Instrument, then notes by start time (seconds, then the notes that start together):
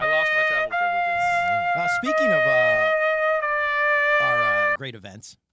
trumpet
0.01 D#5
0.71 F5
2.05 D#5
3.41 D5